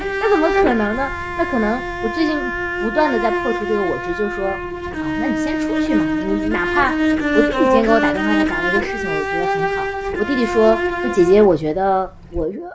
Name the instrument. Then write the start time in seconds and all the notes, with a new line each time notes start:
cello
0.00 G4
0.68 F4
4.93 D#4
6.51 F4
6.85 D#4
7.19 D4
7.52 C4
7.86 D4
8.16 D#4
8.49 F4
8.83 G4
10.15 F4